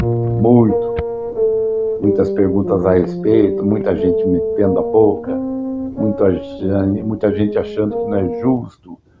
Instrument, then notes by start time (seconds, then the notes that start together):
tuba
0.00 A#2
0.67 A#3
1.34 A3
2.02 G3
2.63 F3
3.30 G3
3.97 A3
4.61 A#3
5.25 C4
5.96 C#4
6.59 F#3
7.22 G#3
7.90 A#3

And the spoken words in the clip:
Muito. Muitas perguntas a respeito, muita gente metendo a boca, muita, muita gente achando que não é justo,